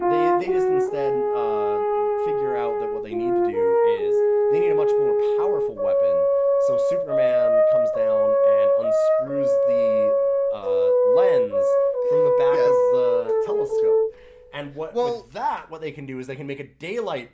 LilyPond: \new Staff \with { instrumentName = "horn" } { \time 4/4 \tempo 4 = 136 f'4 fis'4 gis'2~ | gis'2. f'4 | ais'4 gis'2.~ | gis'4 cis''2. |
dis''2 cis''2 | dis''4 cis''2. | b'2 cis''4 b'4~ | b'2 a'8 gis'8 a'4 | }